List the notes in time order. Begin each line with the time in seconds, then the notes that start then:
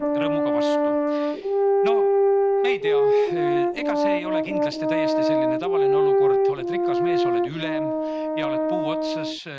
0.00 D4
1.41 G4
2.80 G#4
3.26 F4
3.75 D4
4.21 D#4
4.48 D4
4.70 D#4
5.61 G4
6.57 F4
7.51 D#4